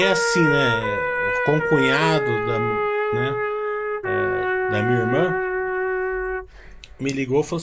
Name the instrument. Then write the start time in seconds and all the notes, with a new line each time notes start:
trumpet
0.00 A#4
0.81 B4
1.59 A#4
2.00 G#4
4.03 F#4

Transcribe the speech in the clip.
é assim, né? O concunhado da, né? É, da minha irmã me ligou e falou